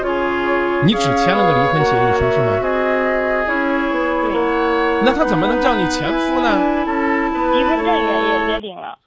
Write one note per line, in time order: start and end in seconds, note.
0.00 0.86 C#3
0.00 0.88 F4
0.00 0.88 C#5
0.07 0.91 G#4
0.89 1.32 C#4
0.89 1.73 G#4
0.89 2.62 C#5
0.89 1.74 F5
1.32 1.75 B3
1.73 2.59 A#3
1.73 3.44 F#4
1.73 2.17 F#5
2.20 2.62 E5
2.59 3.45 C4
2.59 4.30 G#4
2.59 3.48 D#5
3.46 3.90 C#4
3.46 5.17 E4
3.46 4.34 C#5
3.90 4.32 B3
4.30 5.17 A#3
4.30 5.16 C#5
4.30 6.06 F#5
5.18 6.03 B3
5.18 6.02 D#4
5.18 6.86 B4
6.02 8.59 E4
6.02 6.47 E4
6.02 6.86 G#5
6.47 6.86 D4
6.86 7.29 C#4
6.86 7.29 A4
6.86 8.57 A5
7.33 7.74 B3
7.33 7.76 B4
7.74 8.60 A3
7.74 8.60 C#5